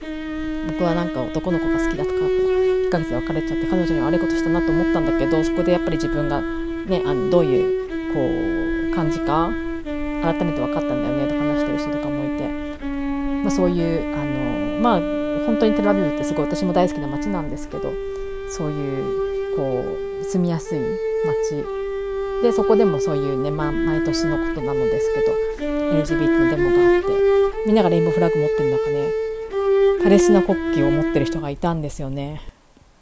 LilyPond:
\new Staff \with { instrumentName = "viola" } { \time 4/4 \tempo 4 = 61 dis'4. e'8 fis'4 e'4~ | e'2. fis'4 | e'2 d'2~ | d'4 cis'4 d'2~ |
d'2 g'2~ | g'4 a'4 g'2 | e'4 a'4 d'8 e'8 f'8 g'8 | a'2 g'8 f'8 e'4 | }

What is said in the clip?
僕はなんか男の子が好きだったから 1ヶ月で別れちゃって彼女には悪いことしたなと思ったんだけどそこでやっぱり自分が、ね、あのどういうこう感じか？改めて分かったんだよね？と話してる人とかもいて。まあ、そういうあのまあ本当にテルアビブってすごい私も大好きな街なんですけどそういうこう住みやすい街。でそこでもそういうね、まあ、毎年のことなのですけど LGBT のデモがあって みんながレインボーフラッグ持ってる中ね？パレスチナ国旗を持ってる人がいたんですよね。